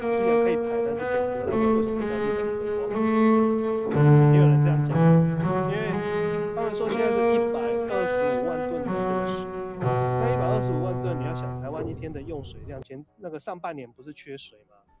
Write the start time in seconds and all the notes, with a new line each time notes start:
0.00 A#3
0.98 B3
1.51 A3
1.99 G#3
2.94 A3
3.94 D3
4.93 E3
5.42 F#3
5.92 G#3
6.92 A#3
7.89 B3
8.86 F#3
9.82 B2